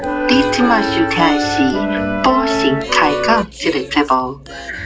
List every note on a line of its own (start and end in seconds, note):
0.00 0.56 B3
0.00 0.57 D4
0.00 0.56 B4
0.00 1.14 G5
0.56 1.13 C#4
0.56 1.12 E4
0.56 1.71 A4
1.12 2.27 D4
1.12 1.71 D4
1.12 1.71 F#5
1.71 2.28 G3
1.71 2.27 B4
1.71 2.87 E5
2.27 2.86 A3
2.27 2.85 C#4
2.27 2.84 A4
2.86 3.42 B3
2.86 3.42 F#4
2.86 3.42 B4
2.86 3.42 D5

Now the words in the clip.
你今晚收听的是《宝神开讲》这个节目，